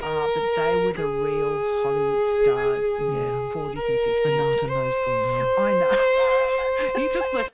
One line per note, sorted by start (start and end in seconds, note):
0.00 0.94 A#4
0.96 3.75 G#4
3.75 4.68 A#4
4.68 7.48 C5